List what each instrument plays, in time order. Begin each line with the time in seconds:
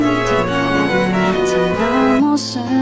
0.00 cello C#4, viola G#4, violin C#5 E5
0.24 cello B3
0.47 cello A#3, viola C#4, violin F#5
0.69 cello G#3
0.87 cello F#3, viola F#4, violin B4
1.11 violin A#4 E5
1.31 cello B3, violin B4 D#5
1.74 cello A#3, viola G#4, violin E5
1.99 cello G#3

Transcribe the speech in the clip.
跳舞曾那么想